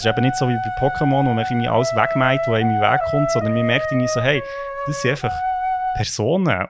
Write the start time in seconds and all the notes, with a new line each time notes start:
0.00 F#5
1.72 E5
2.58 F#5
3.00 E5
3.40 D#5
4.31 C#5
5.19 F#5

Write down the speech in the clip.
es ist eben nicht so wie bei Pokémon, wo man irgendwie alles wegmeint, wo einem in den Weg kommt, sondern man merkt irgendwie so, hey, das sind einfach Personen